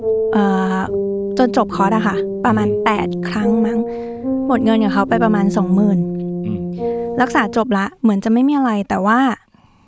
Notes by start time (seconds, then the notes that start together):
0.00 A3
0.86 G3
1.71 F3
2.11 G3
2.57 G#3
2.94 F3
3.41 A#3
4.23 C4
5.09 F3
6.77 A#3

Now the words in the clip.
เอ่อจนจบคอร์สอะค่ะประมาณแปดครั้งมั้งหมดเงินกับเขาไปประมาณสองหมื่นอืมรักษาจบละ เหมือนจะไม่มีอะไร แต่ว่า